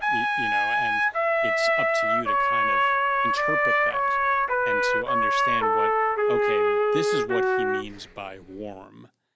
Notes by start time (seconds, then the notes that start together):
0.00 G#5
1.13 E5
2.25 C#5
3.35 D5
3.92 C#5
4.48 B4
5.06 C#5
5.60 A4
6.17 G#4
7.29 F#4